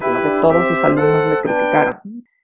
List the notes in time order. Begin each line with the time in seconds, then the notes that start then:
0.00 E4 G4 B4
0.23 D4
0.48 C4 G4 C5 E5
0.96 A3 A4 F#5
1.45 B3 D4 B4 G5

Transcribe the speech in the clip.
sino que todos sus alumnos le criticaron.